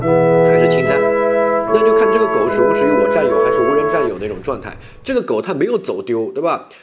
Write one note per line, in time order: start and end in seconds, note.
0.00 0.82 E3
0.00 0.84 B3
0.00 0.84 G#4
0.00 1.65 E5
0.82 1.64 G#3
0.82 4.13 E4
0.82 1.66 B4
1.67 2.48 A3
1.67 2.47 A4
1.67 2.48 C#5
2.47 3.30 G#3
2.47 3.71 B4
2.47 3.29 B4
3.29 4.12 A3
3.29 4.11 C#5
3.74 4.16 A4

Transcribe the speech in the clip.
还是侵占？那就看这个狗属不属于我占有还是无人占有那种状态。这个狗它没有走丢，对吧？